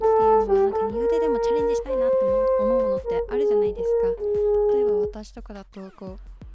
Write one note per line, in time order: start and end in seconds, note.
0.00 0.47 A4
0.47 0.71 G4
0.71 0.92 A4
0.92 1.86 A#4
1.86 3.04 C5
3.04 3.28 A#4
3.28 3.75 G#4
3.76 4.17 A#4
4.17 5.11 G#4